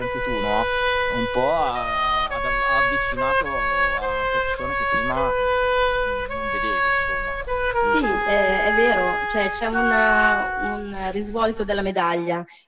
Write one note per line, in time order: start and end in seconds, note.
0.00 1.71 B4
1.74 2.30 D#5
2.30 3.15 C#5
3.16 3.44 C5
3.44 4.01 C#5
4.01 4.57 C5
4.57 5.14 C#5
5.15 6.29 B4
6.29 7.43 C#5
7.46 7.74 B4
7.74 8.02 A#4
8.02 9.72 G#4
9.72 10.86 F#4